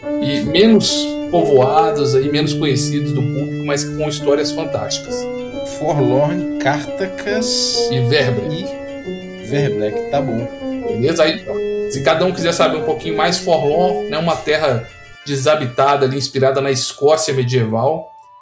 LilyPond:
\new Staff \with { instrumentName = "tuba" } { \time 4/4 \tempo 4 = 136 d'4 cis'4 d'4 gis4 | a4 d2.~ | d4. d'4 cis'4 b8~ | b8 cis'4 d'2 cis'8~ |
cis'8 b4 ais4 b4 cis'8~ | cis'8 fis4 gis4 ais8 c'8 cis'8 | c'8 ais8 fis4 gis4 cis4 | cis'8 c'8 ais8 gis8 fis4 gis4 | }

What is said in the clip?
e menos povoados e menos conhecidos do público, mas com histórias fantásticas. Forlorn, Cartacas e Verbrek. E Verbrek, tá bom. Beleza? Aí, se cada um quiser saber um pouquinho mais, Forlorn né, uma terra desabitada ali, inspirada na Escócia medieval,